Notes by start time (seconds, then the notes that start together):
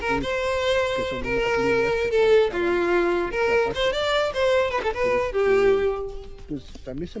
0.00 A#4
0.22 C5
1.23 A#4
2.10 A4
2.52 F4
3.31 A#4
3.75 C5
3.92 D5
4.33 C5
4.70 B4
4.83 A4
4.93 B4
5.32 G4